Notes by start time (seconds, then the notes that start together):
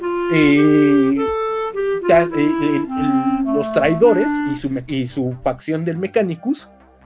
0.00 F4
0.54 G4
1.15 A4
1.74 G4
2.01 F4
2.29 E4
2.87 C4
3.43 A3
4.01 D4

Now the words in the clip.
eh, eh, los traidores y su, y su, facción del Mechanicus